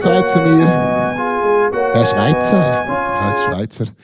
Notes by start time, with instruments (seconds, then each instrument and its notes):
0.00 tuba A#3, trombone F#4, horn C#5, trumpet F#5
0.58 tuba B3, horn D#5, trumpet G#5
1.17 trombone F4, horn G#4
1.42 tuba G#3
1.71 tuba A#3, trombone F#4, horn C#5, trumpet F#5
2.01 trumpet G#5
2.29 tuba B3, horn D#5
2.85 tuba C#4, trombone F4, horn C#5
3.27 horn G#4